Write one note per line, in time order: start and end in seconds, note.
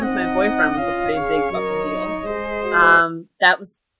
0.00 0.75 C4
0.00 0.76 D#4
0.00 1.14 D#5
0.00 0.76 F#5
0.76 1.50 C#4
0.76 1.14 F4
0.76 1.51 F5
1.15 1.52 G#4
1.15 2.26 C#5
1.50 2.23 F#3
1.50 1.88 A#4
1.50 3.01 D#5
1.88 2.25 D#4
2.23 2.98 G#3
2.23 2.62 G#4
2.23 3.01 C5
2.62 3.00 F#4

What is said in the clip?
with my boyfriend was a pretty big fucking deal. Um, that was